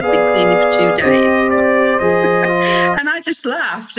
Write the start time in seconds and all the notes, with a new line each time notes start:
0.00 B3 G#4 D5 F5
1.00 C4 G4 C5 D#5
1.50 D5
1.99 F3 G#4 D#5
2.48 F4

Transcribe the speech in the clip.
I've been cleaning for two days. and I just laughed.